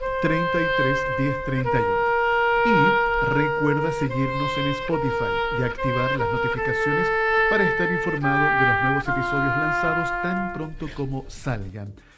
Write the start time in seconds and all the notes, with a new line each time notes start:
0.00 C5
1.64 A#4
4.09 C5
4.91 A#4
5.77 C5
6.18 A#4
6.56 A4
8.21 G4
9.05 F4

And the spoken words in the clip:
33 1031. Y recuerda seguirnos en Spotify y activar las notificaciones para estar informado de los nuevos episodios lanzados tan pronto como salgan.